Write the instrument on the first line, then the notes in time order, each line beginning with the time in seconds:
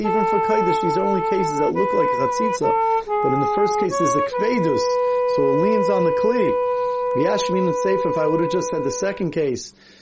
saxophone
0.03 A4
1.73 B4
2.60 A4
3.06 G#4
3.88 C#5
4.29 B4